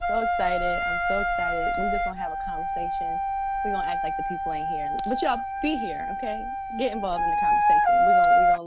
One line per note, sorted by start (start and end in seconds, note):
0.00 2.12 F5
2.12 7.12 G5
7.14 7.85 G#5
7.85 8.56 F5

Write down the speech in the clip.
so excited. I'm so excited. We just gonna have a conversation. We're gonna act like the people ain't here. But y'all be here, okay? Get involved in the conversation. We're gonna we gonna